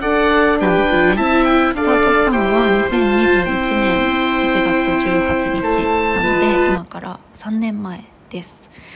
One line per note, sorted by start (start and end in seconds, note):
0.00 1.17 D4
0.00 0.59 A4
0.00 0.59 D5
0.00 0.58 F#5
0.59 0.88 G4
0.59 1.16 B4
0.59 1.16 G5
0.89 1.17 F4
1.16 1.73 C4
1.16 1.75 E4
1.16 1.73 E5
1.16 1.44 A5
1.44 1.73 G5
1.73 2.31 D4
1.73 2.31 A4
1.73 2.31 D5
1.73 2.31 F5
2.31 2.89 E4
2.31 2.89 G4
2.31 6.21 C5
2.31 2.89 G5
2.89 3.46 F4
2.89 3.45 A5
3.45 5.61 C4
3.45 6.20 E4
3.45 5.61 G5
5.61 6.19 A3
5.61 6.78 A5
6.20 6.78 G#3
6.20 6.78 F4
6.20 6.78 B4